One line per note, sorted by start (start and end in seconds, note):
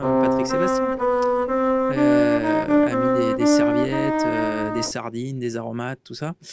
0.01 0.48 C3
0.48 0.97 C4
0.98 1.47 B3
1.47 1.95 C4
1.95 2.42 D4
2.42 2.66 D#4
2.67 2.90 D4
2.90 3.38 C4
3.38 3.87 D4
3.90 4.88 D#4